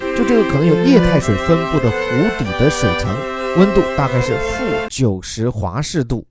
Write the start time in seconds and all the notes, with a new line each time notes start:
0.00 C4 E4 G4 C5
0.61 F3 F4 A4
0.90 B4 D5
1.20 C4 G4 C5 E5
1.83 B3 A4 F#5
2.18 A3
2.44 B3 G4 D5 G5
3.04 C4 C5 E5
3.99 B3
4.24 A3 A4 F5